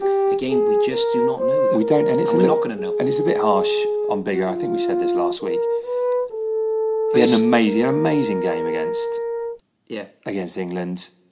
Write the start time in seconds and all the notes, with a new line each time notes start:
0.00 G4
0.47 G#4
0.90 A#4
1.37 C5
1.80 A#4
2.74 G#4
4.26 F#4
4.46 F4
5.39 A#4
5.83 B4
6.30 A4
7.63 A#4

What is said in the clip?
Again, we just do not know. That. We don't, and it's and we're little- not going to know. And it's a bit harsh on Biggar. I think we said this last week. But He had an amazing, an amazing game against Yeah, against England,